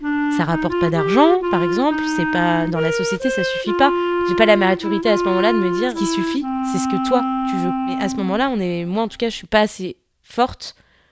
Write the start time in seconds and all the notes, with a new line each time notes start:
0.00 D4
0.48 D#4
0.68 F4
0.93 G4
1.39 F4
1.87 D#4
2.73 A#4
3.19 C5
3.64 F4
4.79 E4
5.02 F4
5.91 E4
6.39 C4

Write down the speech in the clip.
ça rapporte pas d'argent, par exemple, c'est pas dans la société, ça suffit pas. J'ai pas la maturité à ce moment-là de me dire ce qui suffit, c'est ce que toi tu veux. Mais à ce moment-là, on est, moi en tout cas, je suis pas assez forte